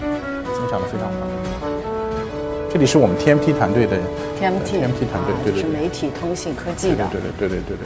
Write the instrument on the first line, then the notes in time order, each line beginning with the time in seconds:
bassoon
0.00 D4
0.20 C#4
0.43 B3
0.92 F#3
1.59 D3
1.82 A3
2.26 D3